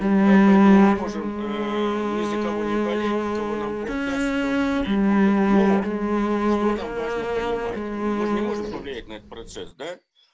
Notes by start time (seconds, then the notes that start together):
0.00 G3
0.96 G#3
3.88 C#4
4.86 G3
5.83 G#3
6.77 A#3
7.75 G#3